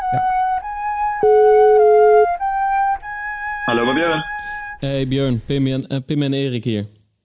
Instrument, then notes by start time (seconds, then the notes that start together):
flute
0.00 F#5
0.62 G#5
1.21 F#5
1.78 F5
2.38 G5
3.02 G#5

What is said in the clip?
Ja. Hallo, maar Björn. Hey Björn, Pim en, Pim en Erik hier.